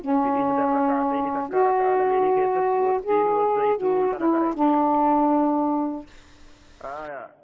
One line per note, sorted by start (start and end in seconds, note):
0.00 1.48 C#4
1.48 3.00 F#4
3.02 3.77 G#4
3.77 4.15 F#4
4.16 4.54 E4
4.54 6.06 D4